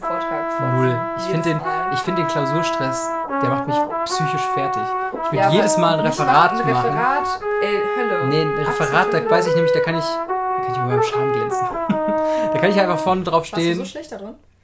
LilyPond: \new Staff \with { instrumentName = "trombone" } { \time 4/4 \tempo 4 = 146 e'1 | fis'4 e'2. | cis'4 d'8 e'8 fis'2~ | fis'8 e'8 dis'2 fis'4~ |
fis'2 gis'2~ | gis'2~ gis'8 a'8 b'4 | e'4 fis'4. gis'16 a'16 gis'4 | fis'8 e'8 dis'2. | }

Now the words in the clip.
Vortrag vorziehen. Null. Ich finde den, ich find den Klausurstress, der macht mich psychisch fertig. Ich würde Ja, jedes Mal ein Referat macht ein machen. Referat, ey, Hölle. Nee, ein Referat, Absolute da Hölle. weiß ich nämlich, da kann ich, da kann ich mit meinem Charme glänzen. da kann ich einfach vorne drauf Warst du stehen. so schlecht da drin?